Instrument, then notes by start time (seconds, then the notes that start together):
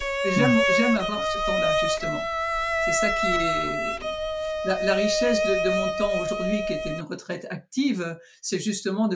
violin
0.00 C#5
0.99 D#5
2.00 E5
4.01 D#5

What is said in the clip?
Et j'aime j'aime avoir ce temps-là justement. C'est ça qui est la, richesse de, de, mon temps aujourd'hui, qui était une retraite active, c'est justement de